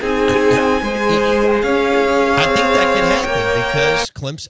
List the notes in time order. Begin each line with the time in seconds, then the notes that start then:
0.00 C4 D#4 G#4 G#5
0.81 G#3 G#4 C5
1.61 C#4 C#5 F5
2.42 C4
3.23 A#3 A#4 G5